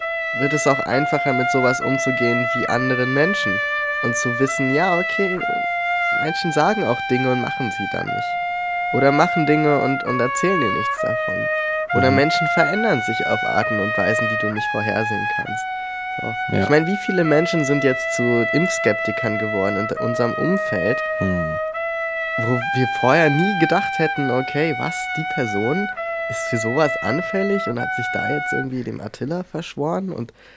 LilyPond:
\new Staff \with { instrumentName = "trumpet" } { \time 4/4 \tempo 4 = 67 e''4 f''4 e''4 d''4~ | d''4 e''4 f''4 g''4~ | g''4 f''2~ f''16 cis''8.~ | cis''16 dis''4 f''4 fis''4 dis''8.~ |
dis''16 gis''4 fis''2 e''8.~ | e''2~ e''16 dis''4.~ dis''16~ | dis''16 e''4 g''4.~ g''16 fis''4~ | fis''4 e''2 fis''4 | }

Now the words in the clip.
wird es auch einfacher, mit sowas umzugehen wie anderen Menschen. Und zu wissen, ja, okay, Menschen sagen auch Dinge und machen sie dann nicht. Oder machen Dinge und, und erzählen dir nichts davon. Oder Mhm. Menschen verändern sich auf Arten und Weisen, die du nicht vorhersehen kannst. So. Ja. Ich meine, wie viele Menschen sind jetzt zu Impfskeptikern geworden in unserem Umfeld, Hm. wo wir vorher nie gedacht hätten, okay, was, die Person ist für sowas anfällig und hat sich da jetzt irgendwie dem Attila verschworen und